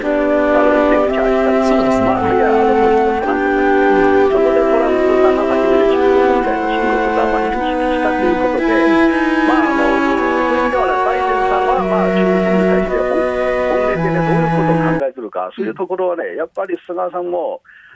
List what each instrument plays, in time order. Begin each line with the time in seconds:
0.00 cello B3, clarinet D4, viola G4, flute D5
1.05 clarinet C4, cello C4, flute E5
2.15 cello A3, viola A4, flute F#5
3.20 cello B3, clarinet D4, viola G4, flute G5
4.30 cello C4, clarinet E4, flute E5
4.82 viola F#4, flute D#5
5.37 viola G4, flute E5
5.89 cello B3, flute F#5
6.43 cello A3, viola C5
7.53 cello B3, clarinet D#4, viola B4
8.58 cello E4, clarinet E4, flute G#5
9.10 cello D#4
9.65 cello C#4, viola C#5
10.18 cello B3
10.71 cello A#3, clarinet F#4, flute F#5
11.77 cello F#3, viola A#4, flute E5
12.87 cello B3, viola B4, flute D#5
13.94 cello E3, clarinet E4, flute G#5
14.50 clarinet D#4